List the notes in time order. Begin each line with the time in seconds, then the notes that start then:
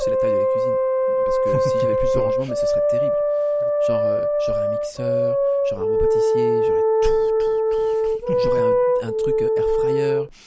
0.00 C5
2.48 D5
4.95 C#5
5.77 A4
8.22 B4
9.04 A4